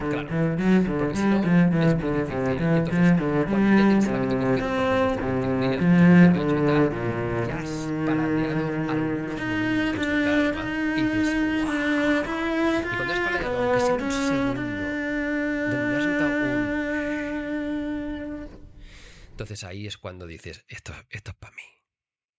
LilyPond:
\new Staff \with { instrumentName = "cello" } { \time 4/4 \tempo 4 = 104 d8 e8 fis8 d8 g8 f8 e8 d8 | c8 e8 f8 d8 g4 c4 | c'4 c4 f4 d4 | ais,4 dis2.~ |
dis16 dis'4 d'4 dis'4.~ dis'16~ | dis'16 d'4 e'4 f'4 b8.~ | b16 cis'4 d'2~ d'8.~ | d'1 | }